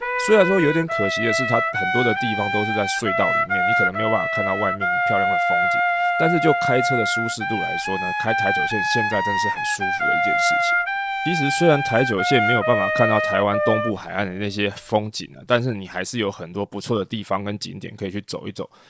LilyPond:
\new Staff \with { instrumentName = "trumpet" } { \time 4/4 \tempo 4 = 138 b'2 e''2 | fis''4 g''2 e''4 | f''4 e''2 f''4~ | f''1~ |
f''4 g''4 gis''4 g''4 | gis''4 ais''4 gis''8 g''8 f''4~ | f''4 g''2. | f''4 dis''2 d''4 | }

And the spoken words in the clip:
虽然说有点可惜的是，它很多的地方都是在隧道里面，你可能没有办法看到外面漂亮的风景。但是就开车的舒适度来说呢，开台九线现在真的是很舒服的一件事情。其实虽然台九线没有办法看到台湾东部海岸的那些风景啊，但是你还是有很多不错的地方跟景点可以去走一走。